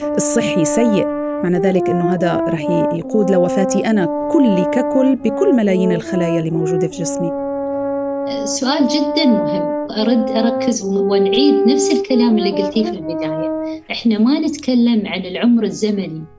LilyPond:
\new Staff \with { instrumentName = "horn" } { \time 4/4 \tempo 4 = 139 d'2.~ d'8 g'8 | f'4 e'4 d'4 c'4~ | c'4 d'2. | cis'4 a4 e'4 fis'4 |
cis'1 | d'2. c'4~ | c'4 g'2. | gis'8 f'8 d'8 dis'16 f'16 dis'2 | }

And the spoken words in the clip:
الصحي سيء؟ معنى ذلك إنه هذا رح يقود لوفاتي أنا كلي ككل بكل ملايين الخلايا اللي موجودة في جسمي. سؤال جدا مهم. أرد أركز ونعيد نفس الكلام اللي قلتيه في البداية. إحنا ما نتكلم عن العمر الزمني.